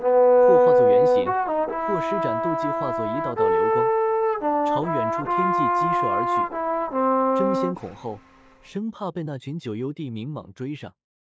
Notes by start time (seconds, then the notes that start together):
0.00 B3
1.25 F#4
1.47 D#4
1.68 E4
3.36 A4
4.40 D4
4.83 E4
5.25 F4
6.51 E4
6.90 C4